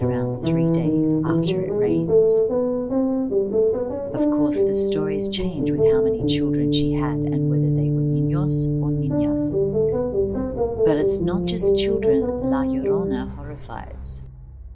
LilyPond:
\new Staff \with { instrumentName = "tuba" } { \time 4/4 \tempo 4 = 145 b,4 e4 dis4 e8 fis8 | gis8 e8 a4 b4 c'4 | g8 a8 b8 cis'8 d'4 g4~ | g4 fis8 d8 a4 d4~ |
d1~ | d2 d'4 g8 a8 | b8 g8 c'8 ais8 a8 g8 f4 | g4 a8 b8 c'4 g4 | }